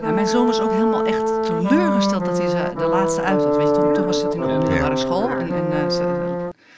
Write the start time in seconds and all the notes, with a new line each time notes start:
0.00 A3
1.63 G3
2.18 F3
2.75 E3
3.25 D3
4.36 C3
5.48 F3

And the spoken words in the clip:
ja, mijn zoon was ook helemaal echt teleurgesteld dat hij ze de laatste uit had. Weet je, toen, Ja. toen was zat hij nog Ja. op middelbare Ja. school. En, en, eh, ze- ze-